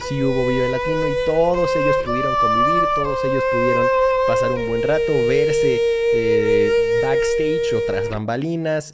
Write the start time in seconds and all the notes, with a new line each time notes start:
0.00 B4
1.53 C5
2.06 D5
3.05 C5
4.56 A#4